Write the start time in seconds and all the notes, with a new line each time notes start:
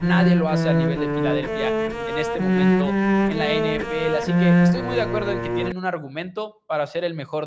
0.00 F3
0.48 E3
0.95 D3
1.46 A3
1.90 A#3
2.38 F#3
2.84 G3
3.32 A3
3.81 A#3
4.26 F3
4.76 A#2